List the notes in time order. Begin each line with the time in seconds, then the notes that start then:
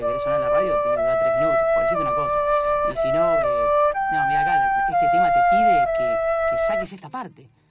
0.00 D5
0.96 E5
1.94 D5
2.95 E5
3.43 D5
3.93 G5
4.91 F5
5.85 E5